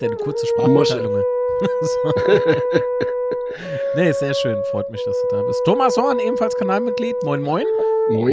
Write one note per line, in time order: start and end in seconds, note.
0.00 0.16 A#4
0.16 0.31 G#4
0.31 0.97 A#4
0.97 3.61 B4
3.62 4.93 C#5
4.93 7.57 B4
7.57 8.23 A4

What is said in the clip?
eine kurze Sprachmitteilung. so. nee, sehr schön. Freut mich, dass du da bist. Thomas Horn, ebenfalls Kanalmitglied. Moin, moin. Moin.